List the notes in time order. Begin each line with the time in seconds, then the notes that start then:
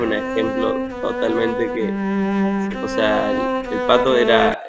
0.02 C4
0.90 B3
1.79 G3
2.74 C4
3.64 B3
4.07 A3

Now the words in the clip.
un ejemplo totalmente que, o sea, el, Pato era,